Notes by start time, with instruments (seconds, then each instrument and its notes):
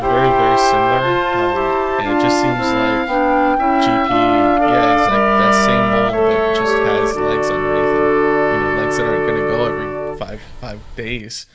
0.00 bassoon E4, clarinet G4, oboe C5, flute G5
1.00 clarinet F4, bassoon F4, flute A5
1.52 bassoon E4, clarinet G4
2.04 bassoon D4, clarinet F4, oboe F5
2.57 bassoon C4, clarinet E4
3.06 bassoon B3, clarinet D4, flute G5
3.58 bassoon C#4, clarinet E4, oboe E5
4.07 bassoon D4, clarinet F4, flute F5
4.59 clarinet A4, oboe D5
5.08 bassoon G3, clarinet A#4, flute E5
6.11 bassoon A3, clarinet A4, oboe C#5
6.62 clarinet G4, flute D5
7.13 bassoon D3, clarinet F#4, oboe A4